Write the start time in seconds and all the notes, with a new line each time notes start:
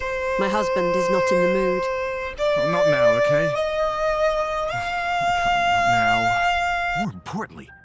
0.00 C5
2.37 D5
3.55 D#5
4.70 F5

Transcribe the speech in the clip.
My husband is not in the mood. Oh, not now, okay? I can't, not now. More importantly,